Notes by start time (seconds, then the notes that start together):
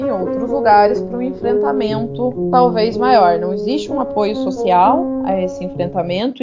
0.00 C#4
0.25 C4
0.48 A#3
0.72 G#3
0.93 F#3
1.42 G#3
1.88 C#3
2.35 F3
2.80 F#3
2.92 G#3
3.88 C#4
4.33 C4
4.56 A#3
4.83 C4
5.29 C#4
5.75 C#3